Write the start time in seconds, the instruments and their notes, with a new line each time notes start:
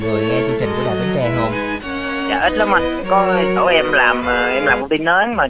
0.00 cello A3, viola E4, violin A4 C#5
0.60 cello G#3, viola F#4, violin D#5
0.89 cello F#3
1.19 cello G#3, viola E4, violin B4 E5
1.49 viola D#4, violin G#5
1.80 cello A#3, viola C#4, violin C#5 F#5
2.40 cello B3, viola D#4, violin B4 D#5
2.73 viola E4
3.02 cello F#3, viola F#4, violin A#4 C#5
3.62 cello B3, violin B4 D#5
4.21 cello A#3, viola G#4, violin F5
4.53 cello G#3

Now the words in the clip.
người nghe chương trình của Đài Bến Tre không? dạ ít lắm anh có chỗ em làm ờ, em làm công ty nến mà